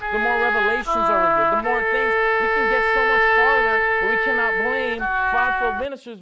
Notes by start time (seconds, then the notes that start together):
0.00 G#4
0.85 E4
1.63 A4
4.98 F#4